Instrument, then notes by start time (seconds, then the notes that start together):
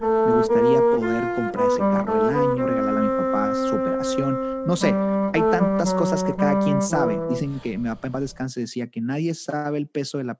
bassoon
0.00 A3
0.47 A#3
1.00 F4
1.55 B3
1.78 G3
2.05 A3
2.32 B3
2.56 C4
4.79 G3
5.35 A3
5.57 G3
5.83 F#3
6.37 G3
6.88 E3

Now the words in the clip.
Me gustaría poder comprar ese carro el año, regalarle a mis papás su operación. No sé, hay tantas cosas que cada quien sabe. Dicen que mi papá en paz descanse decía que nadie sabe el peso de la